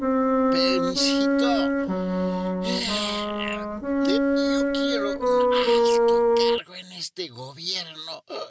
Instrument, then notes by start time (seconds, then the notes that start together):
bassoon
0.00 C4
0.94 C#4
1.87 F#3
2.87 G#3
3.81 C#4
5.19 B3
5.64 A#3